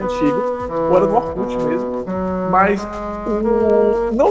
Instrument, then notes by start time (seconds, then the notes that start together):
bassoon
0.00 B3
0.68 E3
1.34 B2
2.05 F#3
2.76 G#3
3.43 A#3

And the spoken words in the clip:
antigo, ou era no Orkut mesmo. Mas o. Não